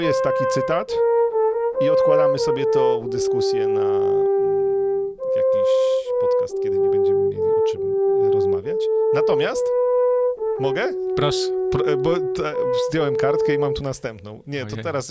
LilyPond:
\new Staff \with { instrumentName = "horn" } { \time 4/4 \tempo 4 = 139 c''2 ais'4 a'8 ais'8 | c''4. ais'8 a'4 g'4~ | g'1 | c''2 b'4 g'4~ |
g'4 a'4 g'2 | a'2 b'2 | a'8 g'8 fis'2.~ | fis'4 b'4 a'2 | }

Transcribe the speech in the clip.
jest taki cytat i odkładamy sobie to w dyskusję na mm, jakiś podcast, kiedy nie będziemy mieli o czym rozmawiać. Natomiast Mogę? Proszę. Pro, bo zdjąłem kartkę i mam tu następną. Nie, to teraz